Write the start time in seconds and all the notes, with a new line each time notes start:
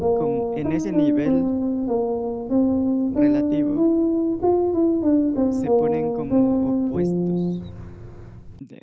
0.00 A#3
0.64 D#4
0.92 D4
1.24 C4
1.87 A#3
2.49 C4
3.15 D4
3.76 E4
4.42 F4
4.73 E4
5.02 D4
5.35 C4
5.65 A#3
6.30 C4
6.94 F3